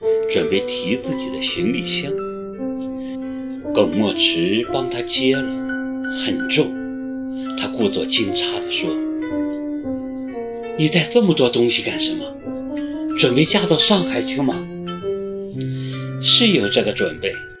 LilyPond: \new Staff \with { instrumentName = "tuba" } { \time 4/4 \tempo 4 = 116 a4 b4 c'4 f4 | g4 c'2 d'4 | e'4 f'4 c'2~ | c'1 |
f'4 dis'4 d'4 c'4 | ais2. dis'8 cis'8 | c'8 d'8 dis'8 c'8 gis8 ais8 c'4 | f4 g4 c2 | }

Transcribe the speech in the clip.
准备提自己的行李箱。耿墨池帮他接了，很重。他故作惊诧地说：“你带这么多东西干什么？准备嫁到上海去吗？”“是有这个准备。”